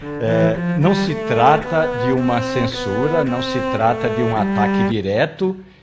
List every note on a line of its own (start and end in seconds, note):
0.00 0.26 D3
0.26 0.54 E3
0.56 0.81 F3
0.81 1.08 G3
1.08 1.62 A3
1.63 2.17 B3
2.18 2.72 C4
2.73 3.27 B3
3.27 3.81 C4
3.81 4.35 A3
4.38 4.92 G3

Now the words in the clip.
é, não se trata de uma censura, não se trata de um ataque direto,